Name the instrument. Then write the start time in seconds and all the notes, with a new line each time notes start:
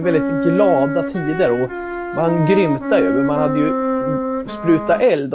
bassoon
0.00 C#4
1.13 F#4
1.68 F4
2.25 D#4
2.79 C#4
3.33 C4
4.46 G#3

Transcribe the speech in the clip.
väldigt glada tider och man grymtar ju. Man hade ju sprutat eld